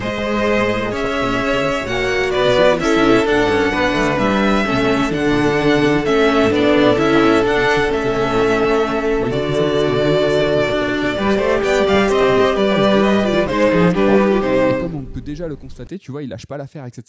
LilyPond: <<
  \new Staff \with { instrumentName = "violin" } { \time 4/4 \tempo 4 = 129 dis''2 e''2 | fis''4 d''4 e''4 fis''4~ | fis''4 e''2 fis''4~ | fis''4 e''4 d''4 e''4 |
fis''4 e''2. | d''1~ | d''4 g''8 f''8 dis''4 d''4 | dis''8 d''8 c''4 b'4 c''4 | }
  \new Staff \with { instrumentName = "violin" } { \time 4/4 c''2 cis''2~ | cis''4 b'4 a'2 | b'2 a'2~ | a'1~ |
a'1~ | a'1 | b'8 c''8 d''4 c''4 b'4~ | b'4 c''8 gis'8 g'2 | }
  \new Staff \with { instrumentName = "viola" } { \time 4/4 gis'1 | fis'2 e'4 d'4~ | d'2 cis'4 d'4~ | d'4 cis'4 d'4 e'4 |
d'4 cis'2. | fis'1 | g'1~ | g'8 f'8 dis'4 d'8 dis'16 f'16 dis'4 | }
  \new Staff \with { instrumentName = "cello" } { \time 4/4 gis2 cis'2 | ais4 b4 cis'4 d'8 cis'8 | b8 a8 g4 a4 d4~ | d4 a4 b4 cis'4 |
d'4 a2. | d2. d'4 | g8 a8 b8 g8 c'4 g4~ | g4 gis8 f8 g4 c4 | }
>>